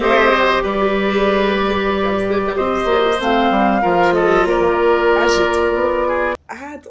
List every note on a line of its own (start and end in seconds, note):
0.00 0.61 C4
0.00 3.18 G4
0.00 0.62 C5
0.00 0.63 D#5
0.62 2.55 G3
0.62 2.54 B4
0.62 2.56 D5
2.56 2.85 C4
2.56 3.81 C5
2.56 3.19 D#5
2.85 3.16 A#3
3.18 3.50 A3
3.18 3.81 C4
3.18 4.13 F5
3.50 3.82 G3
3.81 4.44 F3
3.81 6.35 F4
3.81 4.13 A#4
4.13 4.47 A4
4.13 4.45 D#5
4.44 5.72 A#3
4.44 6.08 A#4
4.44 6.35 D5
5.74 6.35 B3
6.08 6.35 G#4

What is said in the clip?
Ouais. euh, des remixes, des trucs comme ça, dans les visuels aussi, fait que... Ok. Ouais. Ah, j'ai trop hâte.